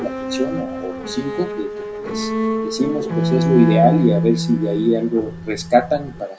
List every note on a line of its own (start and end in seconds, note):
0.00 1.03 C4
1.03 2.07 G#3
2.09 3.10 A3
3.10 5.17 E3